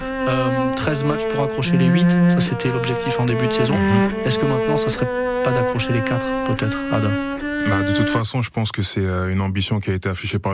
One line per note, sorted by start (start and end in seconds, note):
0.00 0.81 C4
0.81 1.63 A3
1.64 2.46 F3
2.47 3.28 A#3
3.28 3.69 A3
3.69 4.10 G3
4.10 4.92 A3
4.95 5.76 B3
5.76 6.57 C4
6.57 7.39 C#4
7.40 8.20 D4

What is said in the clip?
13 matchs pour accrocher les 8, ça c'était l'objectif en début de saison. Mhm. Est-ce que maintenant, ça serait pas d'accrocher les 4, peut-être, Ada? Bah, de toute façon, je pense que c'est une ambition qui a été affichée par